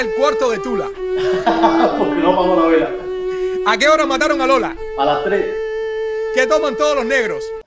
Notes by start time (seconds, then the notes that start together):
0.00 A4
0.46 G4
0.96 F#4
1.45 E4
1.90 D4
2.40 E4
2.85 F#4
3.82 E4
4.76 A4